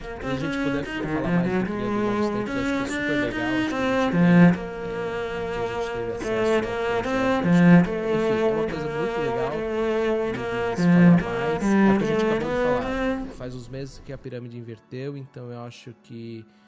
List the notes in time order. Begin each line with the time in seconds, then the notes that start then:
0.00 A#3
0.22 C4
0.41 C#4
0.85 D#4
1.03 D#3
1.25 F3
1.45 F#3
1.66 G#3
2.46 C#4
2.88 D4
3.31 D#4
3.70 C4
4.12 F3
4.54 A#3
6.23 A3
6.63 A#3
7.04 C4
7.43 F3
7.85 A3
8.71 A#3
9.51 A3
10.36 A#3
10.77 F3
11.20 A#3
11.60 G3
12.00 A3
12.41 B3
12.82 C4